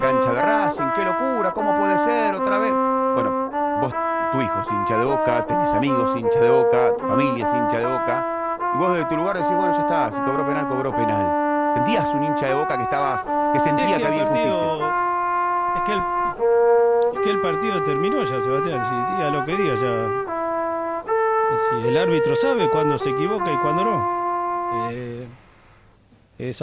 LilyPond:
\new Staff \with { instrumentName = "trombone" } { \time 4/4 \tempo 4 = 77 c'8 d'8 e'4 d'4 c'4~ | c'8 d'8 e'4 f'8 dis'8 d'8 c'8 | ais4 c'8 d'8 e'4 f'8 e'8 | d'4 cis'4 d'2 |
fis'4 d'4 dis'4 f'4~ | f'4 ais4 g'2 | fis'4 g'4 e'4 a'4 | ais'4 a'8 g'8 f'2 | }